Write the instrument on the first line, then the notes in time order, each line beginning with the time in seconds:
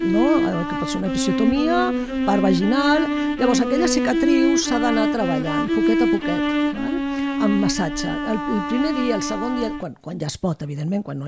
viola
0.00 E4
0.51 D4
1.03 C4
1.54 B3
2.08 C4
2.60 D4
3.37 C4
3.61 B3
4.11 E4
4.64 D4
5.17 C4
5.45 D4
5.67 E4
6.21 D4
6.74 C#4
7.74 D4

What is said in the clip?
no? Eh, que pot ser una episiotomia, part vaginal. Llavors, aquella cicatriu s'ha d'anar treballant, poquet a poquet, val? amb massatge. El, el primer dia, el segon dia, quan, quan ja es pot, evidentment, quan no